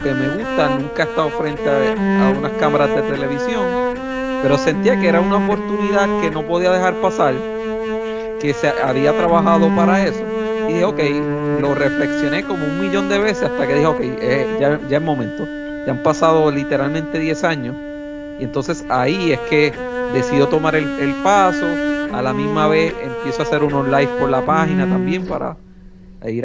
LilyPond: \new Staff \with { instrumentName = "cello" } { \time 4/4 \tempo 4 = 76 d'8 c'8 ais4 a8 g8 a4 | b4 c'4 g4 gis4 | a2~ a8. ais8 a8 g16~ | g8. a4 d4 d'4 cis'16~ |
cis'8. b4 a4 d'4~ d'16~ | d'1 | ais4 b4 cis'4 d'4 | gis4 ais4 b4 fis4 | }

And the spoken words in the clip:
que me gusta, nunca he estado frente a, a unas cámaras de televisión, pero sentía que era una oportunidad que no podía dejar pasar, que se había trabajado para eso. Y dije, ok, lo reflexioné como un millón de veces hasta que dije, ok, eh, ya, ya es momento. Ya han pasado literalmente 10 años. Y entonces ahí es que decido tomar el, paso. A la misma vez empiezo a hacer unos live por la página también para ir